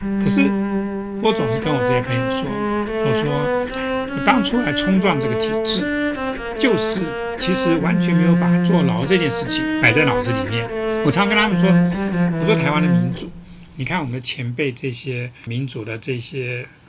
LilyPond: \new Staff \with { instrumentName = "cello" } { \time 4/4 \tempo 4 = 146 g2. a4 | b4 c'4 gis4 a4 | b4 c'4 cis'4 d'4 | a2 d'4 c'8 ais8 |
a4 ais4 c'4 f4~ | f2 ais4 dis'4 | b4 c'8 ais8 a4 ais4 | f4 g8 f8 e4 f4 | }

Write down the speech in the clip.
可是我总是跟我这些朋友说，我说我当初来冲撞这个体制，就是其实完全没有把坐牢这件事情摆在脑子里面。我常跟他们说，我说台湾的民主，你看我们的前辈这些民主的这些